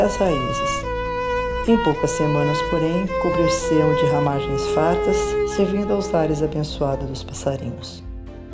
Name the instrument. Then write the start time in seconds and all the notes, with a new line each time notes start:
violin
0.00 B4
0.28 C#5
0.83 B4
1.67 A#4
1.94 B4
3.07 C5
3.60 B4
4.29 G#4